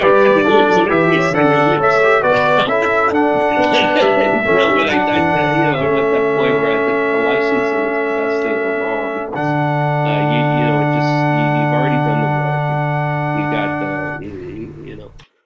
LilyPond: <<
  \new Staff \with { instrumentName = "trumpet" } { \time 4/4 \tempo 4 = 135 d''2 e''4 fis''4 | e''4 d''4 e''4 fis''4~ | fis''4 e''2 fis''4~ | fis''4 e''2.~ |
e''1~ | e''4 fis''2.~ | fis''1~ | fis''1 | }
  \new Staff \with { instrumentName = "horn" } { \time 4/4 b'4 a'4 b'8 cis''8 d''4 | cis''4 b'4 a'2 | b'2 a'2~ | a'1~ |
a'1~ | a'1~ | a'1~ | a'1 | }
  \new Staff \with { instrumentName = "trombone" } { \time 4/4 g'4 d'4 g'4 a'4~ | a'8 g'8 fis'4 e'4 d'4~ | d'2 cis'4 d'4~ | d'4 cis'2.~ |
cis'1~ | cis'4 d'2.~ | d'1~ | d'1 | }
  \new Staff \with { instrumentName = "tuba" } { \time 4/4 g4. fis8 e4 d4 | a4 b4 cis'4 d'4 | b4 g4 a8 g8 fis8 e8 | d4 a2.~ |
a1~ | a4 d2.~ | d1~ | d1 | }
>>